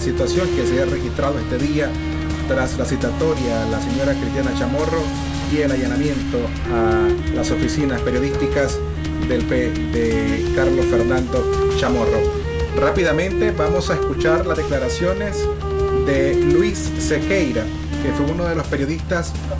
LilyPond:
\new Staff \with { instrumentName = "viola" } { \time 4/4 \tempo 4 = 104 f'2 dis'2~ | dis'4 cis'2.~ | cis'2.~ cis'8 f'8~ | f'8 dis'4 gis'2 dis'8~ |
dis'4. cis'8 f'4. g'8~ | g'8 gis'4 ais'8 gis'8 ais'8 f'8 gis'8 | g'8 f'8 g'16 gis'16 ais'4 gis'8 g'4 | f'4 dis'2 d'4 | }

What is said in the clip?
situación que se ha registrado este día tras la citatoria a la señora Cristiana Chamorro y el allanamiento a las oficinas periodísticas del de Carlos Fernando Chamorro. Rápidamente vamos a escuchar las declaraciones de Luis Sequeira, que fue uno de los periodistas